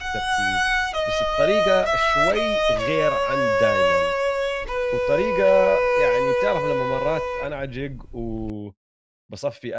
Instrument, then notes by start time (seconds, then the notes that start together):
violin
0.00 F#5
0.93 D#5
1.85 E5
2.35 D#5
2.78 C#5
4.67 B4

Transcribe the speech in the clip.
الترتيب بس بطريقة شوي غير عن دايما وطريقة يعني بتعرف لما مرات أنا عجق وبصفي